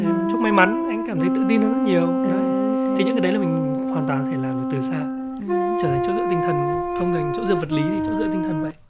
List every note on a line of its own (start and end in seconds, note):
0.00 1.09 E4
1.09 5.44 C4
5.44 7.63 F4
7.66 8.71 D#4